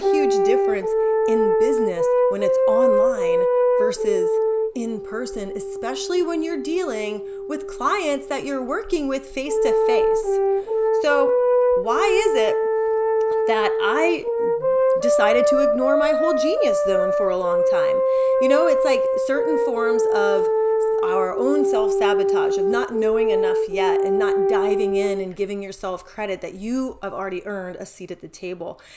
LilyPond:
\new Staff \with { instrumentName = "horn" } { \time 4/4 \tempo 4 = 76 g'4 a'4. b'8 c''4 | b'4 a'4 g'2~ | g'1 | a'4 g'8 a'8 b'4 a'4~ |
a'2 ais'8 c''8 d''4 | dis''4 d''4 c''2~ | c''8 ais'8 a'2 g'4~ | g'4 a'4 g'2 | }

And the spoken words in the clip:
huge difference in business when it's online versus in person, especially when you're dealing with clients that you're working with face to face. So, why is it that I decided to ignore my whole genius zone for a long time? You know, it's like certain forms of our own self sabotage of not knowing enough yet and not diving in and giving yourself credit that you have already earned a seat at the table